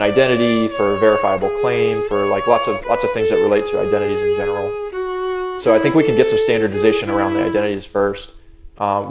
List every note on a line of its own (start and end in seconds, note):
0.00 0.70 D5
0.70 1.41 C#5
1.41 2.11 G#4
2.11 2.81 C#5
2.83 3.17 B4
3.17 3.52 A4
3.53 4.92 G#4
4.92 5.62 F#4
5.65 5.97 E4
5.97 6.67 A4
6.71 7.06 G#4
7.06 7.76 E4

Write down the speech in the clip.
identity, for a verifiable claim, for like lots of lots of things that relate to identities in general. So I think we can get some standardization around the identities first. Um,